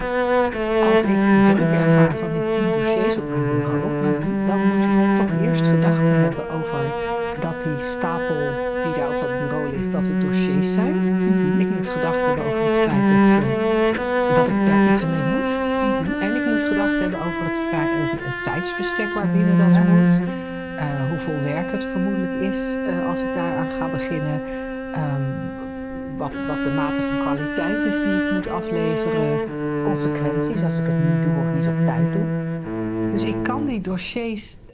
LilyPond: \new Staff \with { instrumentName = "cello" } { \time 4/4 \tempo 4 = 57 b8 a8 g8 e8 a4 d4 | g4 e4 ais4 b4~ | b4~ b16 fis2 b8 a16~ | a16 g8 a8 b8 g8 c'4 d'8.~ |
d'16 e'4 f'4 f4 c'8.~ | c'1~ | c'4 cis'4 d'4 a4 | d4 e2 a,4 | }